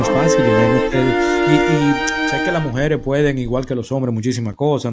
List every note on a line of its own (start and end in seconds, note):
0.00 0.90 C4
0.00 0.91 D#4
0.00 0.92 A4
0.00 0.90 C5
0.91 1.82 D4
0.91 1.80 F4
0.91 2.71 A#4
0.91 1.79 F5
1.79 2.72 D#4
1.79 2.74 D#4
1.79 2.68 G5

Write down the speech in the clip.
es fácil, y menos ustedes. Y, sé que las mujeres pueden, igual que los hombres, muchísimas cosas.